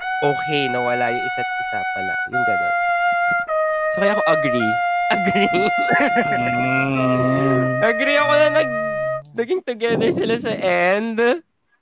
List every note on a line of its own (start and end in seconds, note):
0.00 2.31 F#5
2.31 3.47 F5
3.47 4.59 D#5
4.59 6.90 F5
6.94 9.22 D#5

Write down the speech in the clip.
okay na wala yung isa't isa pala. Yung ganon. So, kaya ako agree. Agree. agree ako na nag naging together sila sa end.